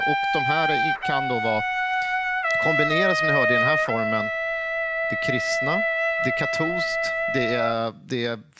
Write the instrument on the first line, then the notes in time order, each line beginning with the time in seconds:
trumpet
0.00 G5
1.02 F#5
2.43 E5
2.89 D#5
3.88 E5